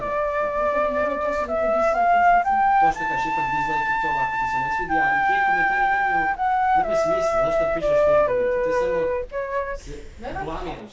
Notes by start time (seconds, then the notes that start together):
0.00 D5
1.47 E5
1.94 F5
2.44 G5
2.94 A5
4.88 G5
6.36 F#5
6.82 E5
7.81 D5
8.27 B4
9.31 C#5